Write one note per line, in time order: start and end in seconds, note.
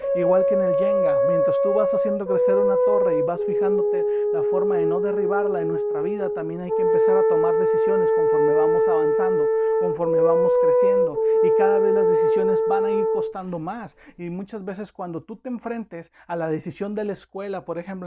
0.00 2.22 C#5
2.25 3.34 B4
3.34 6.67 G#4
6.67 10.00 A4
10.02 11.13 B4
11.13 13.35 A4